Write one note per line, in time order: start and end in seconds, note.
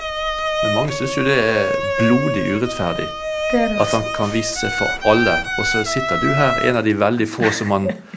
0.00 0.87 D#5
0.88 2.62 C#5
2.64 4.55 D#5
4.55 4.98 F#5
5.01 5.44 G5
5.44 5.85 F#5
5.85 6.72 E5